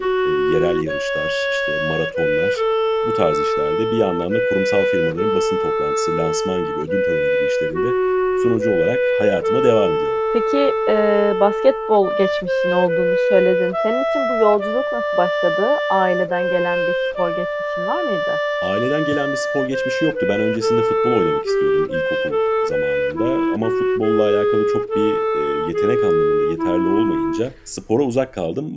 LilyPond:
\new Staff \with { instrumentName = "clarinet" } { \time 4/4 \tempo 4 = 70 fis'4 cis''4. b'8 a'4~ | a'4 b'4 a'2 | b'4 fis'4 b'4 a'4~ | a'2 d''8 c''8 b'4 |
e''4 d''2 c''4 | d''2. c''8 b'8 | a'4 g'8 c''8 a'8 b'8 e'8 fis'8 | gis'4 a'4 gis'4 e'4 | }